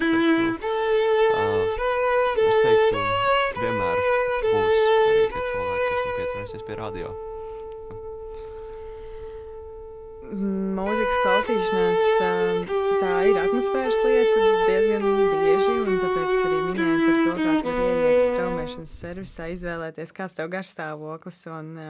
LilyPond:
\new Staff \with { instrumentName = "violin" } { \time 4/4 \tempo 4 = 102 e'4 a'2 b'4 | a'4 cis''4 b'4. a'8~ | a'4 b'2 a'4~ | a'1~ |
a'2~ a'8 b'4 a'8~ | a'4. g'2 a'8~ | a'4. g'4. fis'4~ | fis'8 e'4 dis'8 b2 | }